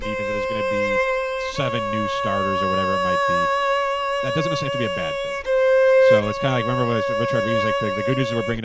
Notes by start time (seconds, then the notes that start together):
0.01 C5
1.54 C#5
5.45 C5
6.22 C#5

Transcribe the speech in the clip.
defense, that there's going to be seven new starters or whatever it might be, that doesn't necessarily have to be a bad thing. So it's kind of like remember when Rich Rodriguez like the, the good news is we're bringing